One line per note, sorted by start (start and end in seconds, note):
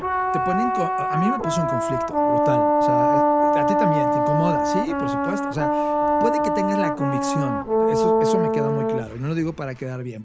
0.00 1.40 F#4
1.42 2.11 E4
2.11 4.86 D4
4.86 5.56 C#4
5.59 6.97 D4
6.97 7.65 C#4
7.65 9.05 A3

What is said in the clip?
pone, te pone en co- a mí me puso en conflicto brutal. O sea, a ti también te incomoda, sí, por supuesto. O sea, puede que tengas la convicción, eso, eso me queda muy claro y no lo digo para quedar bien.